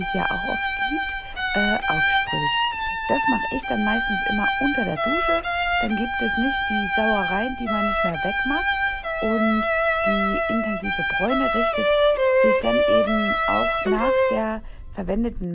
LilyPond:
\new Staff \with { instrumentName = "violin" } { \time 4/4 \tempo 4 = 133 g''2. fis''4 | g''4 ais''4 a''2 | g''2. e''4 | f''4 g''2.~ |
g''4 e''4 g''2 | e''1 | g''4 e''4 d''4 c''4 | d''4 e''4.~ e''16 fis'16 c''4 | }